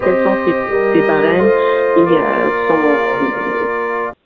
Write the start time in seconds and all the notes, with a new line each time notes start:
0.00 C4 G4 C5 D#5
0.68 G3 A#4
1.37 A3 F4 C5
2.05 A#3 A#4 D5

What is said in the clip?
quels sont ses, ses barèmes et euh, son